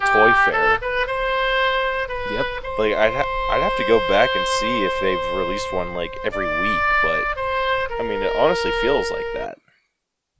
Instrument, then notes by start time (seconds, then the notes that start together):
oboe
0.00 G4
0.51 A4
0.81 B4
1.06 C5
2.08 B4
2.63 C5
6.31 D5
7.36 C5
7.89 A#4